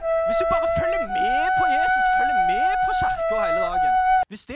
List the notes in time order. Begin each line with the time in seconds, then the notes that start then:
0.00 E5
1.06 F#5
3.16 E5
3.71 F#5